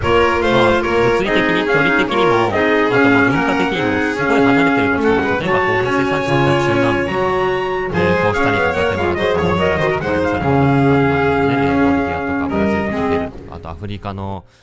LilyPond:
<<
  \new Staff \with { instrumentName = "trumpet" } { \time 4/4 \tempo 4 = 144 cis''4 f''4 cis''4 dis''4 | f''4 cis''4 dis''4 f''4 | fis''2 f''2 | fis''4 a''4 gis''2~ |
gis''4 ais''2 gis''4 | f''4 fis''8 f''8 dis''8 cis''8 dis''4 | fis''8 f''2.~ f''8~ | f''2 dis''2 | }
  \new Staff \with { instrumentName = "violin" } { \time 4/4 ais'4 c''4 ais'4 gis'4~ | gis'4 ais'4 gis'2 | ais'4 gis'2. | a'8 b'8 cis''2.~ |
cis''2. c''4 | cis''2 c''8 cis''4 c''16 ais'16 | c''4 gis'2.~ | gis'2 ais'4 gis'4 | }
  \new Staff \with { instrumentName = "clarinet" } { \time 4/4 f'2. dis'4 | cis'8 dis'8 f'4 dis'4 cis'4~ | cis'4 dis'4 cis'2~ | cis'4 fis'2 f'4~ |
f'4 fis'2 gis'4~ | gis'4 ais'8 f'8 gis'4 ais'8 fis'8 | dis'4 cis'2.~ | cis'2. c'4 | }
  \new Staff \with { instrumentName = "double bass" } { \time 4/4 ais4 a4 ais4 c'4 | cis'4 ais4 c'4 cis'4 | ais4 c'4 cis'2 | a8 gis8 fis4 cis'4 cis4 |
cis'4 fis2 f8 gis8 | cis'8 b8 ais8 gis8 fis8 f8 fis8 dis8 | gis4 cis2. | cis'2 g4 gis4 | }
>>